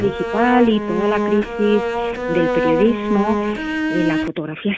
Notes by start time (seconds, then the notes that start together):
0.00 A#3
0.71 G#3
1.43 A#3
2.15 B3
2.86 G#3
3.55 D#4